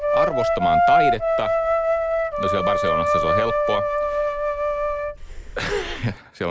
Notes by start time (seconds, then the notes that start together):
0.00 D5
0.29 E5
0.58 F5
1.19 E5
2.31 D5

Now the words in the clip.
arvostamaan taidetta. No siellä Barcelonassa se on helppoa. siellä